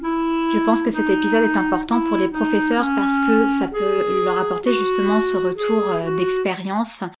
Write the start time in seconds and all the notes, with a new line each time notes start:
0.00 E4
0.91 D#4
1.88 E4
2.30 D#4
2.77 C#4
3.70 G#4
4.63 F#4
5.54 G#4
6.03 F#4